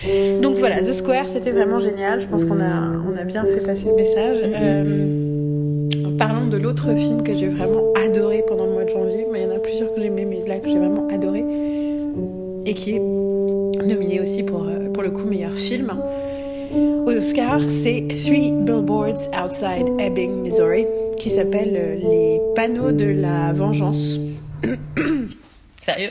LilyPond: \new Staff \with { instrumentName = "tuba" } { \time 4/4 \tempo 4 = 79 g4 fis4 g4 e4 | fis8 g8 a4 d2~ | d4 d'4 a2~ | a2 d'2 |
fis4 g2.~ | g4 cis'4 d'4 d4 | d'4 cis'4 b4 a4 | g4 a4 d2 | }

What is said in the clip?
Donc voilà, The Square, c'était vraiment génial. Je pense qu'on a, on a bien fait passer le message. Euh, parlons de l'autre film que j'ai vraiment adoré pendant le mois de janvier. Mais il y en a plusieurs que j'ai aimé, mais là que j'ai vraiment adoré. Et qui est nominé aussi pour, euh, pour le coup meilleur film. Aux Oscars, c'est Three Billboards Outside Ebbing, Missouri, qui s'appelle euh, Les panneaux de la vengeance. Sérieux?